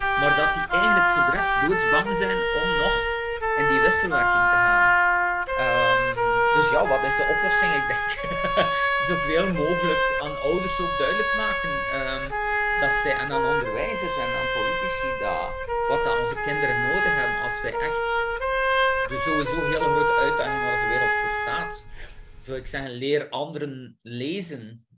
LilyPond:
\new Staff \with { instrumentName = "oboe" } { \time 4/4 \tempo 4 = 88 g'4 f'4 g'8 a'8 ais'4~ | ais'4 a'4 f'2 | c''4 ais'4 gis'2 | cis''2 c''4 cis''4~ |
cis''2 gis'4. ais'8 | c''2. ais'4 | gis'2 ais'4 c''4 | cis''8 b'8 ais'4 gis'2 | }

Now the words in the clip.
Maar dat die eigenlijk voor de rest doodsbang zijn om nog in die wisselwerking te gaan. Um, dus ja, wat is de oplossing? Ik denk zoveel mogelijk aan ouders ook duidelijk maken um, dat zij, en aan onderwijzers en aan politici, dat, wat onze kinderen nodig hebben als wij echt de sowieso hele grote uitdaging waar de wereld voor staat, zou ik zeggen, leer anderen lezen.